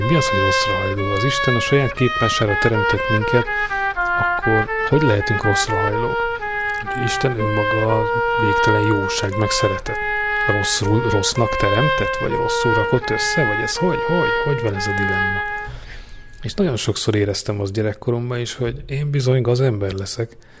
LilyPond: \new Staff \with { instrumentName = "oboe" } { \time 4/4 \tempo 4 = 122 c''2 cis''2 | dis''4 gis'8 ais'8 c''8 ais'8 gis'8 g'8 | f'4 g'8 a'8 ais'8 gis'8 g'8 a'8 | ais'4 gis'4 g'4 c''4 |
ais'2. c''4 | gis'2 ais'4 c''4~ | c''4 ais'4. gis'4. | ais'2 gis'2 | }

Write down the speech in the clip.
Mi az, hogy rosszra hajló? Az Isten a saját képmására teremtett minket, akkor hogy lehetünk rosszra hajlók? Ugye Isten önmaga végtelen jóság, meg szeretet. Rosszul, rossznak teremtett, vagy rosszul rakott össze, vagy ez hogy? Hogy? Hogy van ez a dilemma? És nagyon sokszor éreztem az gyerekkoromban is, hogy én bizony ember leszek,